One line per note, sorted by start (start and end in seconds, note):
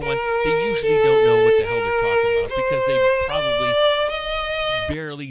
0.01 0.82 A#4
0.82 1.63 A4
1.63 2.45 A#4
2.49 3.29 C5
3.29 4.09 D5
4.09 4.91 D#5